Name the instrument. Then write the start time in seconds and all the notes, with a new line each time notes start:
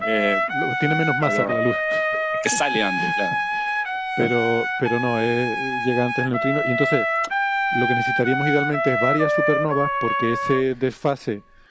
trumpet
0.00 E5
0.49 F#5
1.21 E5
1.48 D#5
2.44 G#5
3.85 F#5
4.84 G#5
6.33 E5
7.30 G5
8.24 F#5
8.73 E5
9.18 D5
9.69 C#5